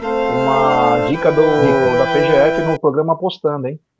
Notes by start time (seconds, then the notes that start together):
0.00 A3 C4 C5 F5
0.58 D4
1.11 E3 E4 B4 G5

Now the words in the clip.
uma dica, do, dica. da PGF no programa apostando, hein?